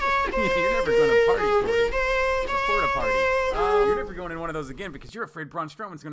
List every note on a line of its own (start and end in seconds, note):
0.00 0.27 C#5
0.32 0.86 C5
0.86 1.38 A#4
1.38 1.65 G#4
1.67 1.91 A#4
1.91 2.45 C5
2.47 3.01 C#5
3.01 3.54 C5
3.54 4.08 G#4